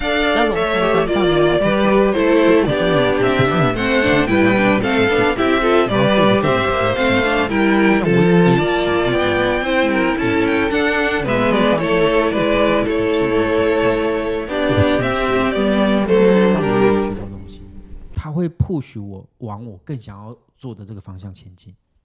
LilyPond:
<<
  \new Staff \with { instrumentName = "violin" } { \time 4/4 \tempo 4 = 112 f''4 e''4 d''2 | c''4 d''4 e''4 fis''4 | g''4 f''4 e''4 d''4 | e''4 f''4 g''4 a''4~ |
a''4 g''2 a''8 g''8 | fis''4 e''8 d''8 cis''4 d''4 | cis''2. d''4 | e''4 d''4 c''4 ais'4 | }
  \new Staff \with { instrumentName = "violin" } { \time 4/4 d''4 cis''4 d''4 b'4 | a'4 g'2 c''4 | b'4 a'4 g'8 a'8 b'4 | c''2 ais'4 a'4 |
d''2 c''8 ais'8 a'4~ | a'4 b'4 a'4 b'4 | a'2. g'4~ | g'2 a'4 g'4 | }
  \new Staff \with { instrumentName = "viola" } { \time 4/4 a'4. g'8 f'4 g'4 | e'4 d'2 c'8 d'8 | e'8 d'8 c'8 d'8 e'8 f'8 g'4~ | g'4 c'8 d'8 e'4 f'4~ |
f'2 e'2 | d'4 b4 e'2~ | e'2. d'4 | c'4 b4 a8 d'4. | }
  \new Staff \with { instrumentName = "cello" } { \time 4/4 d'4 a4 ais4 g4 | a4 b4 c'8 b8 a4 | g4 a8 b8 c'4 g4 | c'8 ais8 a4 g4 f4 |
ais4 b4 c'4 cis'4 | d'4 gis4 a4 gis4 | a2. b4 | c'4 g4 fis4 g4 | }
>>